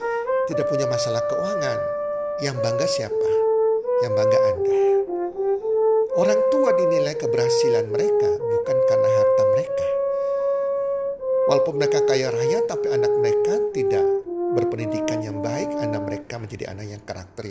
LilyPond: \new Staff \with { instrumentName = "horn" } { \time 4/4 \tempo 4 = 118 ais'8 c''8 d''2.~ | d''4 cis''4 a'4. b'8 | c''4 g'4 f'8 g'8 a'4 | c''2 ais'4. gis'8~ |
gis'8 ais'8 c''2 cis''4~ | cis''2 c''4 gis'4 | ais'4 gis'2 g'4 | f'4 dis'4 d'2 | }